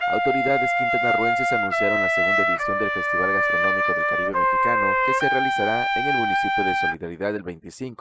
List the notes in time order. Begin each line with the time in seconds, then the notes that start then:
0.00 F5
1.70 E5
2.58 D5
4.33 C5
5.20 G5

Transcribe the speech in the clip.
Autoridades quintanarroenses anunciaron la segunda edición del Festival Gastronómico del Caribe Mexicano, que se realizará en el municipio de Solidaridad el 25